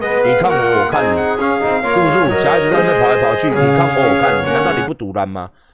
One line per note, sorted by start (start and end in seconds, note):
0.00 0.45 G#3
0.00 0.47 B3
0.00 0.45 B4
0.00 0.23 D#5
0.23 0.46 F5
0.45 0.91 A#3
0.45 0.70 F#4
0.45 0.90 A#4
0.45 0.91 F#5
0.71 0.92 F4
0.91 1.37 C4
0.91 1.38 D#4
0.91 1.82 G#4
0.91 1.14 G#5
1.16 1.39 F#5
1.37 1.60 C#4
1.37 2.29 F5
1.60 1.82 C4
1.60 1.82 D#4
1.82 2.03 A#3
1.82 2.29 F4
1.82 2.72 C#5
2.03 2.25 G#3
2.26 2.71 F#3
2.26 2.73 A#4
2.26 3.54 D#5
2.72 3.54 G#3
2.72 4.43 G#4
2.72 3.51 C5
3.53 4.00 C#3
3.53 4.88 C#5
3.53 4.45 F5
4.00 4.21 C#4
4.21 4.43 B3
4.44 4.67 A#3
4.44 4.88 C#4
4.44 4.88 F#5
4.67 4.88 G#3